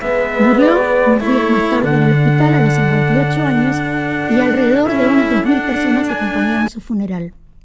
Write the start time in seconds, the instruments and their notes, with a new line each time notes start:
0.00 double bass G#3, cello B3, horn B4, trumpet E5
0.59 trumpet D5
1.20 double bass A3, cello E4, horn A4, trumpet C#5
1.81 double bass D3, cello D4, trumpet F#5
4.25 double bass D4
4.85 double bass C#4, cello E4, trumpet E5
5.44 cello D4, double bass D4, trumpet F#5
6.07 trumpet G#5